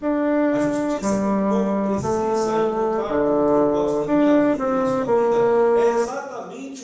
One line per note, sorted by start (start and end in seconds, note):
0.00 1.01 D4
1.01 2.02 G3
2.02 3.03 A3
3.08 4.06 D3
4.06 4.57 D4
4.59 5.06 C4
5.06 6.07 A#3